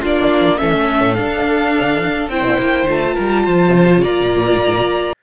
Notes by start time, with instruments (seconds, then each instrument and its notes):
0.00 cello A#3, viola D4, violin F4 D5
0.57 cello A3, viola C#4, violin A4 E5
1.13 viola D4, cello D4, violin F5
2.28 cello C4, viola E4, violin C5 G5
2.58 cello A#3
2.87 cello A3, viola F4, violin A5
3.14 cello G3, violin A#4
3.45 cello F3, violin C5
4.00 cello A#3, violin D5 A#5